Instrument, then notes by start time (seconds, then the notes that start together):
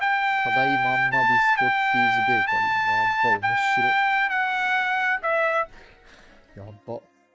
trumpet
0.00 G5
1.11 A5
1.56 G5
2.47 A5
3.42 G5
4.29 F#5
5.22 E5